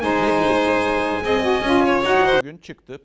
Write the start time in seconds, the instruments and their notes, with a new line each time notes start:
0.00 double bass G#3, saxophone D#4, violin C5, trumpet G#5
1.23 double bass C4, saxophone G#4, violin D#5
1.40 saxophone F#4
1.61 double bass C#4, saxophone F4
1.85 violin C#5
2.04 double bass D#4, saxophone F#4, trumpet F#5
2.26 violin C5